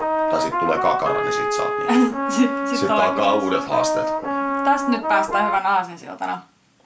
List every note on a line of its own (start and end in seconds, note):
0.00 0.51 D#4
0.51 0.75 F4
0.75 1.02 F#4
1.05 2.11 G#4
2.11 3.69 C#4
3.69 4.22 D#4
4.24 5.02 C#4
5.02 5.28 D#4
5.30 5.57 F4